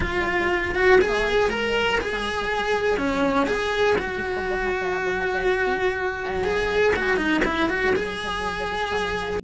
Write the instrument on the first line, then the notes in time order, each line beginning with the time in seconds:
cello
0.00 F4
0.74 F#4
1.01 G#4
1.50 A#4
2.01 G#4
2.97 C#4
3.47 G#4
3.97 F#4
6.44 G#4
6.96 F#4
7.17 D#4
7.44 E4
7.69 F#4
7.95 G#4